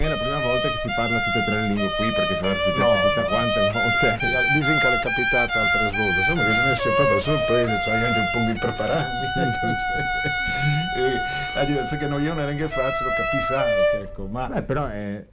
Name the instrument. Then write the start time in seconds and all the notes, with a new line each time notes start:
violin
0.02 D#5
0.87 F5
1.76 D#5
2.43 D5
3.28 D#5
3.73 F5
4.19 G5
4.61 F5
5.06 G5
5.48 F5
5.92 G5
6.35 F5
6.78 C#5
7.24 D#5
7.66 F5
8.55 F#5
12.70 E5
13.58 D5